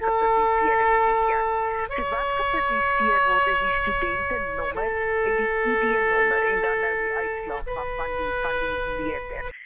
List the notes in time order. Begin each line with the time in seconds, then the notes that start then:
0.00 A4
1.89 C#5
4.74 A4
7.66 B4